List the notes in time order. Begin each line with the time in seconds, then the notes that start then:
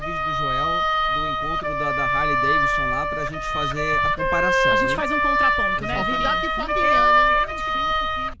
0.00 D#5
1.63 D5
3.32 D#5
3.75 D5
4.17 C5
4.97 D5
5.81 D#5
6.67 D5
7.47 D#5